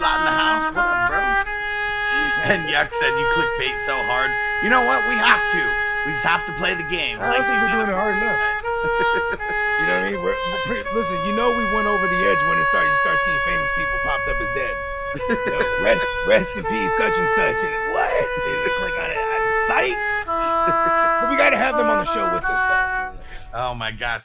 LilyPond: \new Staff \with { instrumentName = "oboe" } { \time 4/4 \tempo 4 = 83 dis'4 f'8 g'8 gis'2 | ais'4 gis'2.~ | gis'2 g'4 gis'4 | ais'4 gis'4 c''4 cis''4~ |
cis''1~ | cis''4 b'2 a'4~ | a'4 b'4. a'4 gis'8 | e'2 d'8 e'8 fis'4 | }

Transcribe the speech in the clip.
lot in the house. What up, bro? And Yuck said you clickbait so hard. You know what? We have to. We just have to play the game. I don't like think we're doing it hard enough. You know what I mean? We're, we're pretty. Listen, you know we went over the edge when it started. You start seeing famous people popped up as dead. You know, rest, rest in peace, such and such. And what? They click on it. Psych. But we got to have them on the show with us, though. So, like, Oh my gosh.